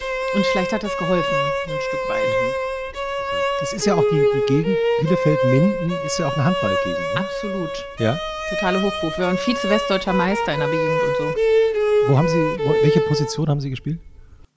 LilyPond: \new Staff \with { instrumentName = "violin" } { \time 4/4 \tempo 4 = 143 c''2 cis''2 | c''2. cis''4~ | cis''4 gis'2 ais'4 | c''2 cis''2~ |
cis''2. dis''4~ | dis''2 cis''2 | b'8 ais'8 b'2 a'4 | gis'4 b'4 a'2 | }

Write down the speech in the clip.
Und vielleicht hat das geholfen, so ein Stück weit. Mhm. Okay. Es ist ja auch die, die Gegend, Bielefeld-Minden ist ja auch eine Handballgegend. Ne? Absolut. Ja. Totale Hochbuch. Wir waren Vize-Westdeutscher Meister in der B-Jugend und so. Wo haben Sie, wo, welche Position haben Sie gespielt?